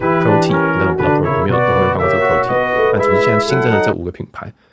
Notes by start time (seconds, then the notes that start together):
0.00 E3 E4 G4 B4
0.26 D4
0.49 C#4 A#4
0.75 F#4
0.97 D3 D4 B4
1.23 C#3 E4 A#4 C#5
1.47 B2 F#4 B4 D5
1.74 B3
1.98 A#3 G4 C#5 E5
2.21 F#4
2.48 B3 B4 D#5
2.76 A3
2.97 G#3 E4 E5
3.45 F#3 A4 F#5
3.71 D#4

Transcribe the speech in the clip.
Pro T，但我不知道 Pro，我没有我没有看过这个 Pro T。但总之现在新增了这五个品牌。